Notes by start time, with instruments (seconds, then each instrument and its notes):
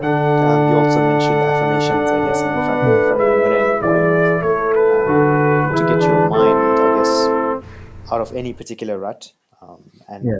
0.00 tuba D3, trombone D4, horn A4, trumpet F#5
1.90 tuba D4
2.22 tuba C#4
2.54 tuba B3, horn B4
2.84 tuba A3
3.16 tuba G#3, trombone E4, trumpet E5
3.80 tuba E3, horn G#4, trumpet D5
4.40 tuba A3, horn A4, trumpet C#5
4.75 trumpet B4
5.05 tuba D3, trombone F#4
5.70 tuba E3, trombone E4, horn G#4
5.99 trombone D4
6.31 tuba A3, trombone C4, horn E4, trumpet A4